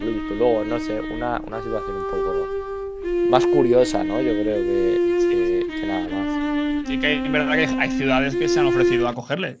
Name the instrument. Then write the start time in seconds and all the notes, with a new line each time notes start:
viola
0.00 D#4
1.52 G4
3.03 F4
3.79 D#4
4.54 F4
5.68 D#4
6.10 D4
6.84 C4
8.32 F4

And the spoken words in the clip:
Blue Jays. Pero luego, no sé, una, una situación un poco más curiosa, ¿no? Yo creo que, que, que nada más. Sí que es verdad que hay ciudades que se han ofrecido a cogerle.